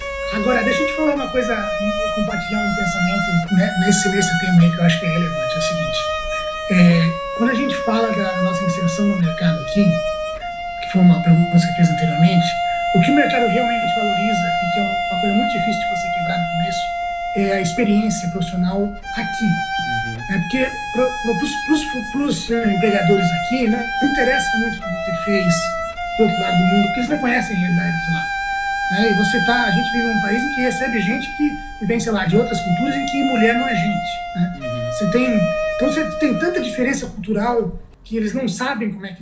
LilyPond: \new Staff \with { instrumentName = "violin" } { \time 4/4 \tempo 4 = 52 cis''4 dis''4 f''4 fis''4 | dis''2 cis''2 | dis''4 f''2.~ | f''1~ |
f''8 g''4 gis''2 f''8~ | f''8 g''4 e''4 f''4 g''8~ | g''1 | f''2 dis''2 | }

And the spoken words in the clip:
Agora, deixa eu te falar uma coisa, compartilhar um pensamento né, nesse, nesse tema aí que eu acho que é relevante. É o seguinte, é, quando a gente fala da nossa inserção no mercado aqui, que foi uma pergunta que fez anteriormente, o que o mercado realmente valoriza, e que é uma coisa muito difícil de você quebrar no começo, é a experiência profissional aqui. Uhum. É porque para os empregadores aqui, né, não interessa muito o que você fez do outro lado do mundo, porque eles não conhecem a realidade de lá. Né? E você tá, a gente vive num país em que recebe gente que, que vem, sei lá, de outras culturas em que mulher não é gente. Né? Uhum. Você tem, então você tem tanta diferença cultural que eles não sabem como é que,